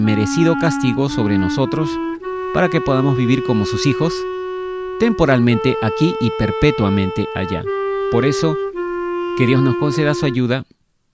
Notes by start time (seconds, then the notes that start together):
0.00 C#4
1.07 D4
1.62 E4
2.20 F#4
5.48 A4
7.63 G4
8.72 F4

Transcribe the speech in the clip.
merecido castigo sobre nosotros, para que podamos vivir como sus hijos, temporalmente aquí y perpetuamente allá. Por eso, que Dios nos conceda su ayuda.